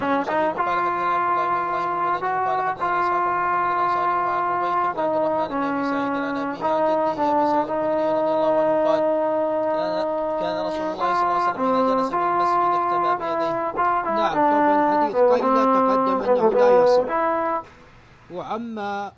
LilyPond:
\new Staff \with { instrumentName = "trombone" } { \time 4/4 \tempo 4 = 109 cis'8 dis'8 f'2. | fis'4 f'2.~ | f'4 dis'4 cis'2 | dis'4 d'4 dis'2~ |
dis'1 | f'4 c'4 f'2 | e'4 f'8 e'8 d'4. b8 | c'4. b16 a16 b4 e'4 | }